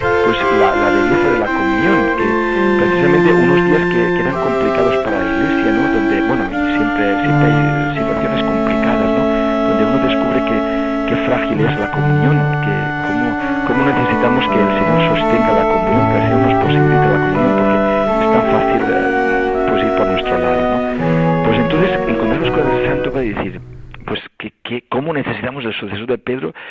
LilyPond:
<<
  \new Staff \with { instrumentName = "clarinet" } { \time 4/4 \tempo 4 = 83 f''2 g''4 a''4~ | a''2 e''4 g''4~ | g''4 f''2 e''4~ | e''1 |
fis''1 | e''2. fis''4 | e''2 fis''4 e''4 | dis''4 cis''2 b'4 | }
  \new Staff \with { instrumentName = "flute" } { \time 4/4 c''4. b'8 c''2~ | c''2. a'4~ | a'1~ | a'1~ |
a'2. b'4~ | b'4 a'4. g'8 fis'4 | b'4 a'8 g'8 fis'2~ | fis'4 gis'4 fis'8 e'8 dis'4 | }
  \new Staff \with { instrumentName = "viola" } { \time 4/4 a'8 g'8 f'4 e'4 f'4~ | f'2 g'4 e'4~ | e'4 d'2 cis'4~ | cis'1 |
d'1~ | d'2 cis'4 d'4~ | d'4 cis'2. | b2 ais4 fis4 | }
  \new Staff \with { instrumentName = "double bass" } { \time 4/4 f'8 e'8 d'4 c'8 ais8 a8 g8 | f2 c'4 cis'4~ | cis'4 d'4 d4 a4~ | a1 |
d16 d'16 d4. d'8 cis'8 b8 a8 | g8 e8 a4 a,4 d4 | g4 a4 ais2 | b4 e4 fis4 b,4 | }
>>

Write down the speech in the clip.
pues la, la, belleza de la comunión, que precisamente unos días que, que, eran complicados para la Iglesia, ¿no? Donde, bueno, y siempre, siempre hay situaciones complicadas, ¿no? Donde uno descubre que, qué frágil es la comunión, que cómo, cómo necesitamos que el Señor sostenga la comunión, que el Señor nos posibilite la comunión, porque es tan fácil, eh, pues, ir por nuestro lado, ¿no? Pues entonces encontrarnos con el Santo para decir, pues que, que, cómo necesitamos el sucesor de Pedro